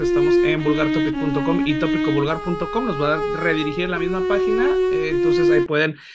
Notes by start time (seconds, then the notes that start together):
0.00 F4
0.59 D#4
1.13 C#4
1.68 D#4
2.28 G#4
3.95 F#4
5.10 F4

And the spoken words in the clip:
Estamos en vulgartopic.com y topicovulgar.com. Nos va a redirigir la misma página. Eh, entonces ahí pueden